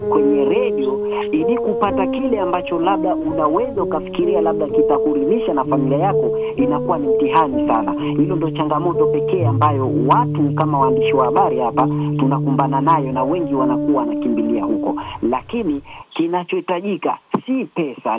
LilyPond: \new Staff \with { instrumentName = "tuba" } { \time 4/4 \tempo 4 = 128 gis2. ais4 | c'4 cis'4 dis'4 cis'4 | fis4 gis4 a2 | d4 a4 b4 a4 |
d'4 d2 a4 | a,4 d2 a4~ | a4 d2. | cis'4 d'2. | }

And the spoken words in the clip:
kwenye redio, ili kupata kile ambacho labda unaweza ukafikiria labda kitakuridhisha na familia yako, inakuwa ni mtihani sana. Hilo ndo changamoto pekee ambayo watu kama waandishi wa habari hapa tunakumbana nayo, na wengi wanakuwa wanakimbilia huko, lakini kinachohitajika si pesa.